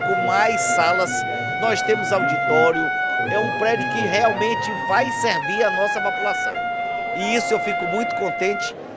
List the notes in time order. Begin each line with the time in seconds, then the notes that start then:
0.00 F5
1.07 F#5
2.17 F5
2.72 F#5
3.26 G#5
4.35 A#5
5.42 G#5
5.96 F#5
6.54 F5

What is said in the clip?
com mais salas, nós temos auditório, é um prédio que realmente vai servir a nossa população. E isso eu fico muito contente.